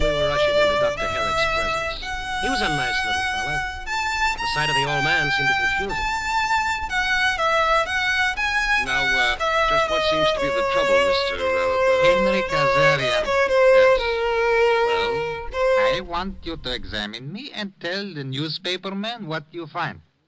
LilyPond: \new Staff \with { instrumentName = "violin" } { \time 4/4 \tempo 4 = 120 d''2 e''2 | fis''2.~ fis''8. a''16~ | a''8. ais''4 g''2 a''16~ | a''4.~ a''16 fis''4 e''4 fis''16~ |
fis''8. gis''4 fis''4 e''4 dis''16~ | dis''8. cis''2 c''4~ c''16~ | c''4 cis''4 dis''8 cis''8 c''4 | ais'2. c''4 | }